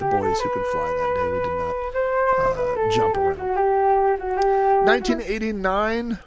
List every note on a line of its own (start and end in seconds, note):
0.00 0.20 G4
0.21 0.39 A4
0.39 1.92 B4
1.93 2.54 C5
2.55 2.76 B4
2.76 3.13 A4
3.13 3.34 G4
3.37 3.56 F#4
3.56 4.17 G4
4.18 4.37 F#4
4.37 4.98 G4
5.00 5.08 F#4
5.08 5.18 E4